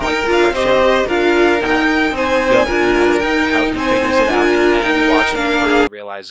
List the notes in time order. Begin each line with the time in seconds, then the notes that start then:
0.00 D#4 A#4 G5
0.26 D4 F4 F5
0.50 C4 G4 C5 D#5
1.06 D4 F4 A#4 F5
1.58 D#4 G5
2.11 C4 C5 G#5
2.65 D4 F4 A#4
3.18 D#4 G5
3.74 C4 C5 G#5
4.26 D4 F4 A#4
4.81 D#4 G5
5.34 A#3 D4 F5
5.63 G#4